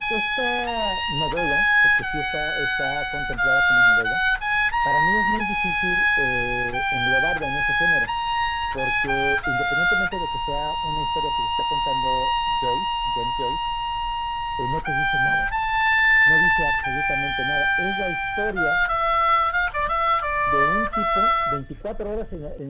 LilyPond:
\new Staff \with { instrumentName = "oboe" } { \time 4/4 \tempo 4 = 89 gis''4 ais''4 gis''4 fis''4~ | fis''4 f''4 fis''8 gis''8 ais''4 | gis''2 g''4 gis''4 | ais''4 gis''8 g''8 f''4 ais''4~ |
ais''1~ | ais''2 g''4 a''4~ | a''4 g''2~ g''8 f''8 | e''4 f''16 d''16 e''8 d''4 e''4 | }